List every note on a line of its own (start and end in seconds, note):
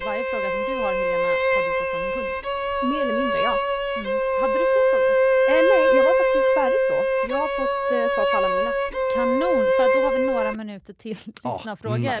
0.00 2.43 C5
2.43 4.04 C#5
4.04 7.28 C5
7.29 8.92 C#5
8.92 10.54 C5